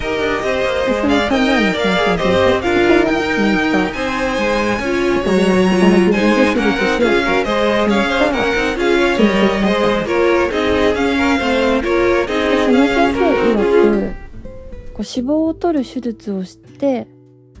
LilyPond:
<<
  \new Staff \with { instrumentName = "violin" } { \time 4/4 \tempo 4 = 137 dis''2~ dis''8 f''8 g''4 | f''4 dis''4 f''4 g''4~ | g''4 gis''2. | ais''2 gis''4 fis''4 |
f''4 dis''4 f''4 fis''4 | f''4 dis''2 cis''4 | dis''4 f''2 cis''4 | dis''4 f''4 ais'4 gis'4 | }
  \new Staff \with { instrumentName = "violin" } { \time 4/4 ais'4 c''4. d''8 dis''4 | d''4 c''4 ais'2~ | ais'4 c''2 cis''4~ | cis''2 c''4 ais'4 |
gis'8 ais'8 c''4 cis''8 c''8 ais'4 | gis'8 cis''4. c''4 ais'4 | gis'4. ais'8 c''4 ais'4 | gis'2 fis'4 f'4 | }
  \new Staff \with { instrumentName = "viola" } { \time 4/4 g'2 gis'4 ais'4~ | ais'8 gis'8 g'4 f'4 dis'4~ | dis'2. f'4 | fis'4 f'4 dis'4 cis'8 dis'8 |
f'8 fis'8 gis'2 cis'8 dis'8 | f'4 ais'4 gis'4 f'4 | dis'4 cis'4 c'4 f'4 | dis'4 cis'4. dis'8 f'4 | }
  \new Staff \with { instrumentName = "cello" } { \time 4/4 dis'8 d'8 c'8 ais8 gis4 dis'4 | ais4 c'4 d'4 dis'4~ | dis'4 c'4 gis4 cis'4 | fis2 gis4 ais8 c'8 |
cis'4 gis4 cis'4 ais8 c'8 | cis'4 g4 gis4 ais4 | c'4 cis'4 a4 ais4 | c'4 cis'4 ais8 c'8 cis'4 | }
>>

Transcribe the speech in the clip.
でそういう考えの先生でそそこもね気に入った。そこでそこの病院で手術しようって決めた決め手になったんですよ。でその先生曰くこう脂肪を取る手術をして